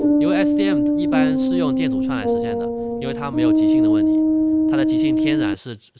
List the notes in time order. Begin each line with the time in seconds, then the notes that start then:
0.00 D4
1.11 C4
2.21 A#3
3.32 D#4